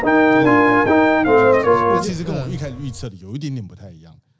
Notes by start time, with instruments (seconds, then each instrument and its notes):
0.00 tuba D#4, trombone D#4, horn A#4, trumpet G5
0.42 tuba D4, trombone F4, trumpet G#5
0.85 tuba D#4, trombone D#4, trumpet G5
1.24 tuba A3, trombone C4, horn C5, trumpet F5
1.53 trumpet D#5
1.63 tuba A#3, trombone F4, horn A#4, trumpet C#5